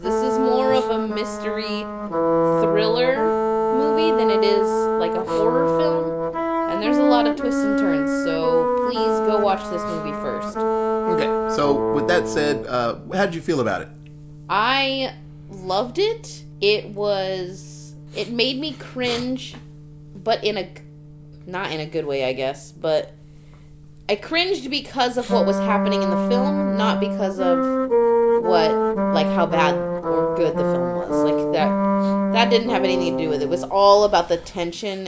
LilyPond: \new Staff \with { instrumentName = "bassoon" } { \time 4/4 \tempo 4 = 57 a4 gis4 e4 a4~ | a4 e4 e'8 d'8 cis'4 | b8 a8 gis4 a4 a,4 | d1~ |
d1~ | d1 | g2 c'8 ais8 a8 g8 | f8 e8 f8 d8 g4 c4 | }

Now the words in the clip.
this is more of a mystery thriller movie than it is like a horror film. And there's a lot of twists and turns, so please go watch this movie first. Okay, so with that said, uh, how did you feel about it? I loved it. It was it made me cringe, but in a not in a good way, I guess, but I cringed because of what was happening in the film, not because of what like how bad or good the film was. Like that that didn't have anything to do with it. It was all about the tension